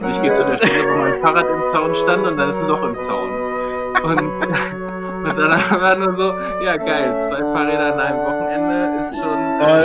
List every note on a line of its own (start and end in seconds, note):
0.00 0.28 F#3
0.00 0.59 C#4
0.00 0.26 A#4
0.00 0.57 F#5
0.26 0.58 G#3
0.26 0.56 B4
0.57 1.18 A#3
0.57 1.78 F#4
0.57 1.16 C#5
0.57 1.19 C#5
1.18 1.77 B3
1.18 2.35 B4
1.18 1.77 D#5
1.77 2.35 E3
1.77 2.36 G#4
1.77 2.93 C#5
2.35 2.94 F#3
2.35 6.76 F#4
2.35 2.94 A#4
2.93 4.12 B2
2.93 4.69 B4
2.93 4.11 D#5
4.12 6.77 F#3
4.12 6.17 C#5
4.69 9.69 A4
6.17 6.76 D5
6.76 7.33 A3
6.76 7.32 C#4
6.76 7.35 E5
7.32 8.51 D3
7.32 9.09 D4
7.32 9.12 F#5
8.52 9.11 D4
9.11 9.69 C#4
9.11 9.69 E4
9.11 9.69 A5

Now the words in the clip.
Und ich gehe zu der Stelle, wo mein Fahrrad im Zaun stand und dann ist ein Loch im Zaun. Und, und dann war nur so, ja geil, zwei Fahrräder an einem Wochenende ist schon. Oh, äh,